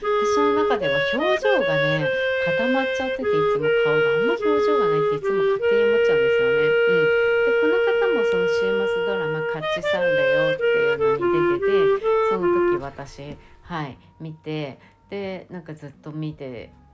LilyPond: \new Staff \with { instrumentName = "clarinet" } { \time 4/4 \tempo 4 = 150 gis'2 cis''4 dis''8 c''8 | cis''4 c''2. | gis'4 ais'2 gis'4~ | gis'4 g'4 ais'2~ |
ais'1~ | ais'1 | dis''8 d''8 c''4. ais'4 a'8 | f'4 g'4 a'4 f'4 | }